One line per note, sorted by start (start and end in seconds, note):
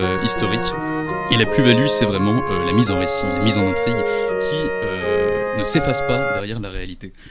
0.00 0.35 F#3
0.00 1.06 F#4
0.00 1.42 A#4
0.00 0.71 C#5
0.35 0.71 F3
0.71 1.07 D#3
0.71 2.13 D#5
1.07 1.43 F#3
1.07 1.42 F4
1.45 2.12 G#3
1.45 2.13 D#4
1.45 2.16 C5
2.12 2.84 C#3
2.12 2.85 F4
2.12 2.86 G#4
2.12 2.86 C#5
2.86 3.22 C#4
2.86 3.58 G#4
2.86 5.00 C#5
2.86 4.28 F5
3.22 3.58 C4
3.58 3.92 A#3
3.58 5.00 A#4
3.92 4.28 G#3
4.28 5.00 F#3
4.28 5.71 D#5
5.00 5.74 G#3
5.00 6.40 G#4
5.00 5.72 C5
5.73 6.40 C#3
5.73 6.40 C#5
5.73 6.40 F5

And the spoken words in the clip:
historique. Et la plus-value, c'est vraiment euh, la mise en récit, la mise en intrigue, qui euh, ne s'efface pas derrière la réalité.